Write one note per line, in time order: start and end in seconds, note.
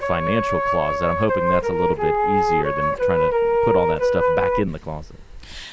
0.00 1.28 C#5
1.28 1.61 C5
1.62 1.95 A#4
1.97 2.63 G#4
2.63 2.97 C#5
2.98 3.31 B4
3.31 3.98 A#4
3.98 4.65 B4